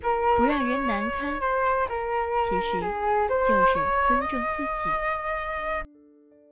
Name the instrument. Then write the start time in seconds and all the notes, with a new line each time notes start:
flute
0.02 A#4
0.49 C#5
1.41 C5
1.89 A#4
2.81 G#4
3.29 C5
3.74 C#5
4.21 D#5